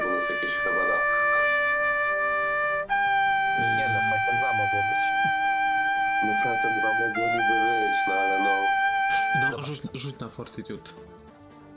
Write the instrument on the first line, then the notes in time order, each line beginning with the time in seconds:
trumpet
0.00 D5
2.88 G5
7.14 F5
7.38 G5